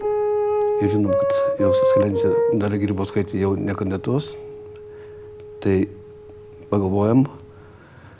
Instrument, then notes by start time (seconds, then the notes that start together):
horn
0.00 G#4
1.04 C#5
1.57 C5
2.12 A#4
2.61 G#4